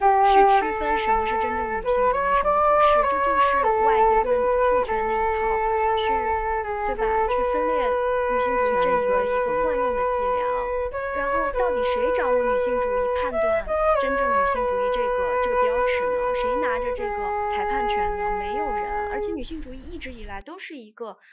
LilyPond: \new Staff \with { instrumentName = "flute" } { \time 4/4 \tempo 4 = 99 g'4 a'2 b'8 cis''8 | d''4 cis''4 a'4 b'4 | a'2. gis'8 a'8 | b'1~ |
b'2 cis''4 b'4~ | b'2 e''8 dis''8 cis''4 | b'1 | gis'1 | }